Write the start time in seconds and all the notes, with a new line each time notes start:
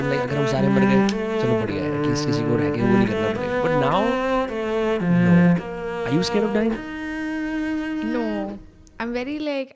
0.00 B3
0.28 A3
0.57 G3
1.11 A3
1.69 D3
2.78 G3
3.07 A3
3.35 B3
3.92 C4
4.48 A3
5.00 F3
5.58 A#3
6.75 D#4